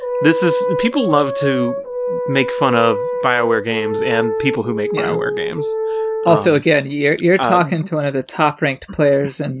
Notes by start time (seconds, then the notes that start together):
0.00 B4
0.91 C#5
1.84 B4
3.68 A4
4.62 G#4
5.54 A4